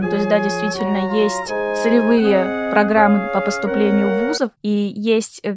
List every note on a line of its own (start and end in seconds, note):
0.00 0.73 F3
0.00 0.73 G#4
0.00 1.46 C#5
0.00 0.74 G#5
0.73 1.47 F#3
0.73 1.09 F#4
0.73 1.48 A#5
1.09 1.45 F4
1.46 2.20 G#3
1.46 2.21 D#4
1.46 2.20 C5
1.46 2.17 G#5
2.17 2.93 C4
2.17 2.90 F#5
2.23 3.64 G#4
2.23 2.95 D#5
2.95 3.68 C#4
2.95 4.38 C#5
2.95 3.67 F5
3.64 4.05 C4
3.64 4.37 A#4
3.64 4.38 F#5
4.05 4.38 A#3